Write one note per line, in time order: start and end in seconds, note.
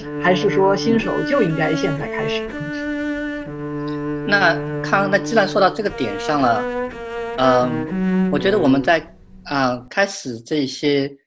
0.00 0.98 D3
1.02 1.50 D4
1.50 1.99 C#4
2.00 2.49 A3
2.51 3.46 D4
3.46 5.89 D3
5.89 6.38 A#3
6.41 6.90 B3
6.91 7.39 A#3
7.39 7.62 B3
7.62 7.86 D#3
7.90 8.37 F#3
8.37 8.86 B2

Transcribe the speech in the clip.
还是说新手就应该现在开始？那康，那既然说到这个点上了，嗯。我觉得我们在啊开始这些